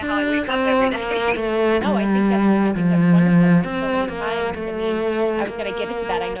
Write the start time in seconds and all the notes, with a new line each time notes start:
0.00 D4
0.47 C4
0.92 A#3
1.35 A3
1.83 G3
2.75 F3
3.64 C4
4.08 A#3
4.55 A3
5.46 A#3